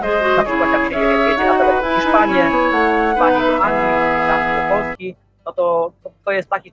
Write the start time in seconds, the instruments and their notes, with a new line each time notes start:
0.00 bassoon G#3, clarinet G#4, oboe C5, flute D#5
0.20 clarinet F#4
0.45 bassoon C#3, clarinet E4, oboe G#4, flute C#5
0.90 bassoon C#4, clarinet G#4, oboe C#5, flute E5
1.36 bassoon D#4, clarinet F#4, flute F#5
1.60 oboe B4
1.81 bassoon E4, clarinet E4, flute G#5
2.04 bassoon D#4
2.27 bassoon C#4, oboe C#5
2.50 bassoon B3
2.71 bassoon A3, flute F#5
3.14 bassoon B3, clarinet D#4, oboe B4
3.38 flute E5
3.61 bassoon E3, clarinet B3, oboe G#4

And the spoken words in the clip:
Na przykład jak się, nie wiem, jedzie na daleką Hiszpanię, z Hiszpanii do Anglii, później z Anglii do Polski, no to, to, to jest taki